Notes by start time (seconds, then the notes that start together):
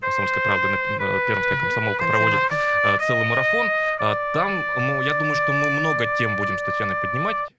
0.02 C5
0.99 B4
1.99 C5
2.50 D5
2.99 D#5
3.98 D5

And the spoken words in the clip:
«Комсомольская правда», на, Пермская комсомолка проводит марта. э, целый марафон. А, Там, ну, я думаю, что мы много тем будем с Татьяной поднимать.